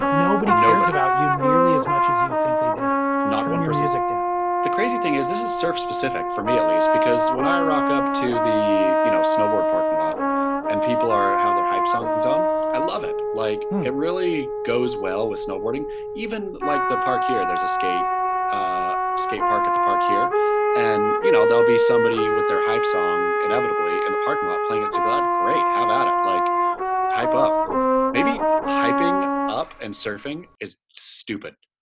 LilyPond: \new Staff \with { instrumentName = "trombone" } { \time 4/4 \tempo 4 = 65 cis'8 f'8 fis'8 c'8 f'8 dis'8 cis'4 | f'2. dis'4 | cis'4 dis'2 cis'8 dis'8 | f'4 dis'4 gis'2~ |
gis'2 fis'2~ | fis'4 f'4 gis'4 ais'4 | gis'2. f'4~ | f'4 fis'8 dis'8 c'8 cis'16 dis'16 cis'4 | }